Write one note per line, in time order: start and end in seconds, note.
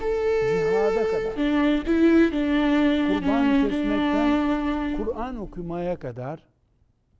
0.00 1.36 A4
1.36 1.83 D4
1.86 2.31 E4
2.31 3.22 D4
3.22 3.68 C#4
3.69 5.09 D4